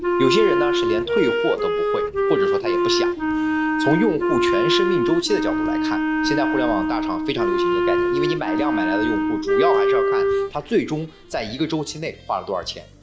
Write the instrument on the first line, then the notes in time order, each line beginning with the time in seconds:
clarinet
0.00 F4
1.05 A#4
1.56 G#4
2.12 G4
2.61 F4
3.16 D#4
4.17 F4
5.25 D#4
7.34 F4
8.40 D#4
9.44 G4